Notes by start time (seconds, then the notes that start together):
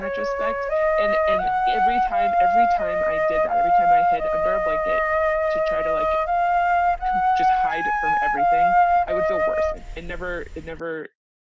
0.00 C#5
0.69 D#5
1.38 F#5
2.10 F5
2.78 D#5
3.48 F5
4.18 D#5
6.26 F5
6.99 F#5
7.67 G#5
8.36 F5
9.06 D#5